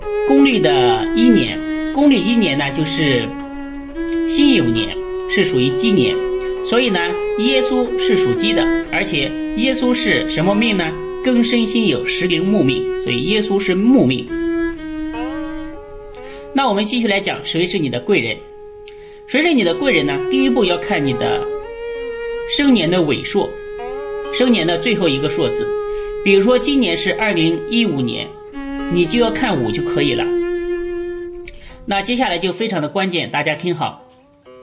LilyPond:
\new Staff \with { instrumentName = "viola" } { \time 4/4 \tempo 4 = 61 gis'8 fis'8 e'8 dis'8 cis'2 | e'4 fis'2 gis'4 | fis'8 e'8 dis'2 fis'4~ | fis'2~ fis'8 e'8 dis'4 |
gis'1 | fis'4 gis'4 ais'4 gis'4~ | gis'1~ | gis'4 cis'8 dis'8 f'2 | }